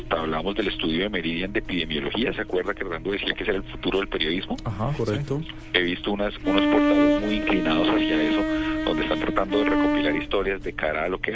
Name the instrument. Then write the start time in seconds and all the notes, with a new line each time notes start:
viola
0.00 D#4
6.45 D4
7.20 D#4
9.49 D4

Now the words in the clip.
hablábamos del estudio de Meridian de epidemiología, ¿se acuerda que Hernando decía que ese era el futuro del periodismo? Ajá, Correcto. He visto unas, unos portales muy inclinados hacia eso, donde están tratando de recopilar historias de cara a lo que